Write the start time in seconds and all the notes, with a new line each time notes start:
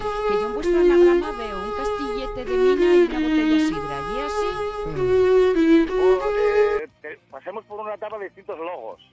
0.00 G#4
0.63 F4
1.22 G#4
2.47 F#4
2.77 F4
3.11 D#4
3.71 G#4
4.95 F#4
5.54 E4
5.88 F#4
6.20 G#4